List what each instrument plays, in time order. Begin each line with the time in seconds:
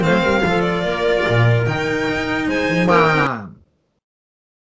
0.00 double bass A3, cello C4, clarinet C5, violin F5
0.22 double bass G3, clarinet A#4
0.44 double bass F3, cello F4, clarinet A4
0.60 violin D5
0.84 double bass A#3, clarinet A#4
1.27 double bass A#2
1.66 double bass D#3, cello D#4, violin G5
2.08 double bass D#4
2.47 double bass G#3, clarinet C5, violin G#5
2.87 double bass A#3, cello C#4, clarinet A#4, violin G5
3.06 double bass C4, cello D#4